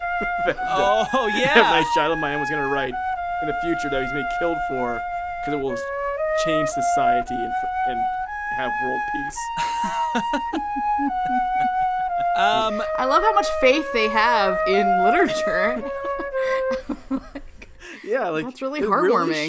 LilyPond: \new Staff \with { instrumentName = "flute" } { \time 4/4 \tempo 4 = 114 f''4 fis''4 gis''4 ais''4 | gis''4. fis''8 f''2~ | f''2~ f''8. cis''4 dis''16~ | dis''8. f''4 fis''2 gis''16~ |
gis''4.~ gis''16 ais''2~ ais''16 | gis''4 fis''2 f''4 | dis''2 cis''4 dis''4 | f''4 dis''4 cis''4 c''4 | }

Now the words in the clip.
that, that Oh yeah. Night Shyamalan was going to write in the future that he's going to be killed for because it will change society and and have world peace. Um, I love how much faith they have in literature. Yeah, like That's really they're Really heartwarming.